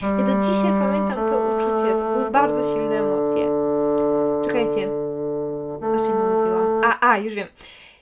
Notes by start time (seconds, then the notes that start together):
0.01 G3
1.14 A3
2.32 D3
5.80 A3